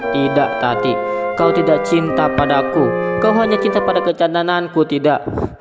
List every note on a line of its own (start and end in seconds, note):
0.00 0.68 A#3
0.00 0.66 E4
0.00 0.68 C#5
0.00 0.69 G5
0.66 1.37 G#3
0.66 1.34 F4
0.66 1.37 C5
0.66 2.06 F5
1.37 2.06 G3
1.37 2.75 G4
1.37 2.05 B4
2.05 2.72 C4
2.05 3.40 C5
2.05 2.74 D#5
2.72 3.40 F3
2.72 3.41 G#4
2.72 4.09 D5
3.40 4.09 G3
3.40 3.75 G4
3.40 4.08 B4
3.77 4.09 F4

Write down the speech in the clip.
Tidak, Tati. Kau tidak cinta padaku. Kau hanya cinta pada kejantananku, tidak.